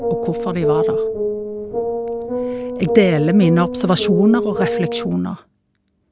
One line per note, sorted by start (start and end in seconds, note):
0.00 0.57 A#3
0.61 1.13 A3
1.13 1.70 G#3
1.73 2.28 A#3
2.28 2.84 B3
2.86 3.39 A#3
3.39 3.95 B3
3.97 4.54 G#3
4.54 5.10 A#3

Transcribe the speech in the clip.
og hvorfor de var der. Jeg deler mine observasjoner og refleksjoner.